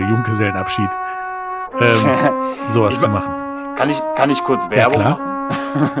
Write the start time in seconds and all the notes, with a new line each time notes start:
0.00 F#4
1.72 C4
2.56 C#4
3.87 D#4
4.28 F4
4.70 D#4
5.16 C#4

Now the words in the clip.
Junggesellenabschied, ähm, sowas ich, zu machen. Kann ich, kann ich kurz Werbung ja, machen?